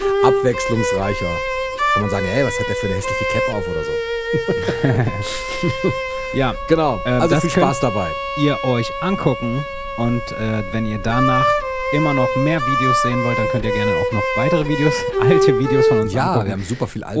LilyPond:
\new Staff \with { instrumentName = "viola" } { \time 4/4 \tempo 4 = 119 g'4 c''8 b'8 c''4. d''8 | b'2 c''4 ais'4~ | ais'2 c''2~ | c''4 cis''2.~ |
cis''1~ | cis''2 d''4 c''4~ | c''4 d''4 c''4 b'4 | c''4 b'4 g'4 a'4 | }